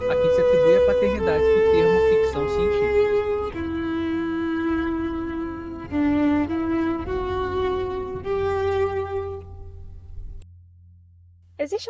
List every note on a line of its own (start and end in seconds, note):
0.00 1.18 B4
1.18 2.33 A4
2.33 3.51 G#4
3.53 5.89 E4
5.89 6.48 D4
6.48 7.05 E4
7.05 8.22 F#4
8.22 9.40 G4